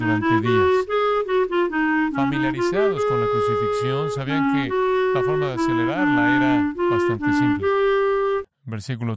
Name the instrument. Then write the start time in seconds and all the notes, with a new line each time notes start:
clarinet
0.00 D#4
0.20 E4
0.42 F#4
0.86 G#4
1.25 F#4
1.49 F4
1.69 D#4
2.11 C#4
2.31 D#4
2.55 F4
2.73 G4
2.94 G#4
4.25 C#4
4.66 F#4
5.53 E4
5.93 D4
6.74 F4
7.18 D4
7.59 G4